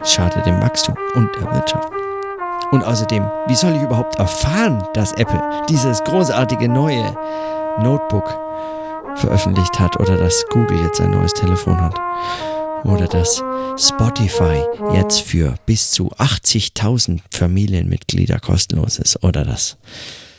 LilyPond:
\new Staff \with { instrumentName = "trombone" } { \time 4/4 \tempo 4 = 126 dis'2 g'4 dis'4 | g'4 f'4 dis'2~ | dis'2. d'4 | dis'2 d'4 dis'4~ |
dis'2. cis'8 dis'8 | f'4 ais'4 gis'2~ | gis'8 fis'8 f'4 dis'4 gis8 ais8 | c'4 cis'4 ais4 gis4 | }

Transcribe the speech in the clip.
Schadet dem Wachstum und der Wirtschaft. Und außerdem, wie soll ich überhaupt erfahren, dass Apple dieses großartige neue Notebook veröffentlicht hat oder dass Google jetzt ein neues Telefon hat? Oder dass Spotify jetzt für bis zu 80.000 Familienmitglieder kostenlos ist oder das,